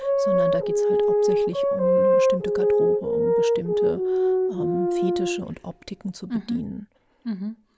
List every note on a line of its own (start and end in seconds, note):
0.00 0.60 C#5
0.60 1.51 G#4
1.52 1.78 C#5
1.78 2.39 C5
2.40 3.00 G#4
3.02 3.63 A#4
3.64 3.94 G#4
3.94 4.53 F#4
4.53 5.44 F4